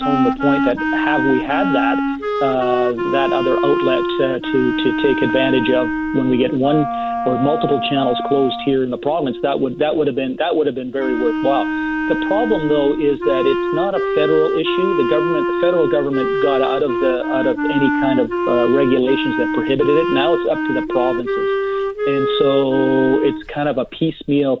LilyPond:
\new Staff \with { instrumentName = "clarinet" } { \time 4/4 \tempo 4 = 82 c'8 cis'8 dis'4 cis'4 gis'8 fis'8 | f'2 dis'2~ | dis'4 ais2. | f'2. dis'4~ |
dis'2 f'4 g'4 | f'2 g'4 f'8 dis'8 | d'4 f'4 dis'4 f'4 | dis'8 f'8 g'4 gis'4 dis'4 | }